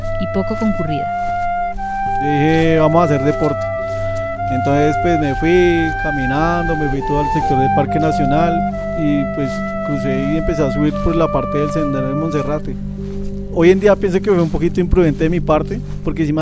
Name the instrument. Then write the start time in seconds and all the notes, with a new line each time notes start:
flute
0.00 E5
0.86 F5
1.76 G5
2.63 E5
4.36 F5
5.21 G5
7.00 A5
7.41 G5
7.87 F5
8.70 E5
10.90 D5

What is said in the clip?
y poco concurrida. dije, vamos a hacer deporte. Entonces pues me fui caminando, me fui todo al sector del Parque Nacional y pues crucé y empecé a subir por la parte del sendero de Monserrate. Hoy en día pienso que fue un poquito imprudente de mi parte, porque sí me